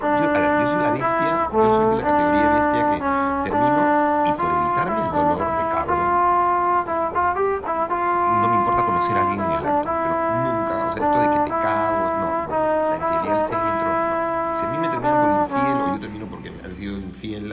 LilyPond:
\new Staff \with { instrumentName = "trombone" } { \time 4/4 \tempo 4 = 120 d'2 e'4 a4 | d'2 cis'4 d'4~ | d'8. f'4 e'8 d'8 e'4 f'16~ | f'4.~ f'16 e'8 f'8 g'8 e'8 f'16~ |
f'2~ f'8. e'8 d'8 e'16~ | e'2 d'4 e'4~ | e'4 dis'4 e'8 dis'8 e'4~ | e'2 d'4 cis'4 | }